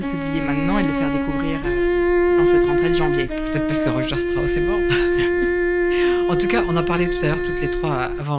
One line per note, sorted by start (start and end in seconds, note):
0.01 1.64 C#4
1.64 3.28 F4
3.29 4.11 D#4
4.13 8.22 F4